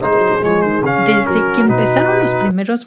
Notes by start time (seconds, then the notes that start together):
0.00 G#3 D#4 G#4 C5
0.18 F#3
0.40 F3 G#3 C#5
0.61 D#3 C5
0.82 C#3 C#4 F5
1.25 F#3 F#4 A#4
1.67 B2 D#4 B4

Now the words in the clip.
la tortilla? Desde que empezaron los primeros